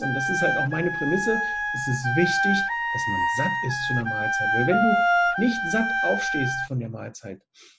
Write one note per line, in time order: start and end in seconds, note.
0.00 0.67 G5
0.70 2.03 G#5
2.03 2.68 G5
2.68 3.68 A#5
3.68 4.02 G#5
4.04 4.69 G5
4.69 5.34 F5
5.34 6.67 G5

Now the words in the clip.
Und das ist halt auch meine Prämisse. Es ist wichtig, dass man satt ist zu einer Mahlzeit. Weil wenn du nicht satt aufstehst von der Mahlzeit